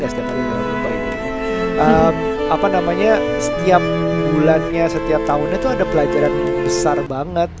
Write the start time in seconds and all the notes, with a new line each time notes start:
0.00 G#3 B3 B4 E5
1.17 A3 C4 A4
2.34 B3 D4 D5
3.52 E3 E4 G#4
4.72 A3 A4 C5
5.91 F4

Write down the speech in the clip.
nggak setiap hari ya terlalu lebay kali ya. Um, apa namanya setiap bulannya setiap tahunnya tuh ada pelajaran besar banget.